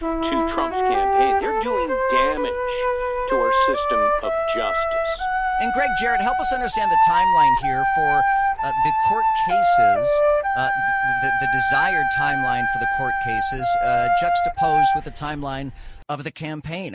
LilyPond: \new Staff \with { instrumentName = "flute" } { \time 4/4 \tempo 4 = 128 e'4. fis'8 g'4 a'8 b'8 | c''4 b'2 c''4 | d''4 e''2 fis''4~ | fis''2~ fis''16 a''4 ais''8.~ |
ais''16 g''2 a''4.~ a''16~ | a''16 f''4 d''4 g''4.~ g''16~ | g''1~ | g''4 f''2 g''4 | }